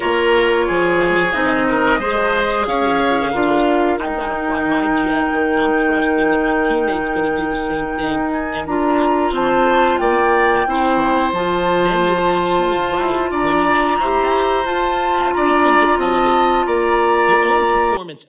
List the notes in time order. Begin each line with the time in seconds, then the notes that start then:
0.00 A#3 F4 A#4 C#5
0.66 F3 G#4
1.32 C4 D#4 D#5
1.68 A#4
1.98 G#3 G#4 C5
2.66 C#4 C#5 F5
3.31 D4 F4 A#4
3.98 D#4 G5
5.32 D#3
8.01 D#4
8.31 G#5
8.66 D4 F4 A#5
9.31 C4 C5 A5
9.98 A#3 D5 G5
10.66 C4 E4 C5
11.32 F3 F4 A5
12.66 F4
12.98 E4
13.30 D4 D5 A#5
13.99 E4 G4 C5
14.64 F4 A5
15.33 D4 D5 A#5
15.97 C4 D#5 A5
16.66 A#3 D5 A#5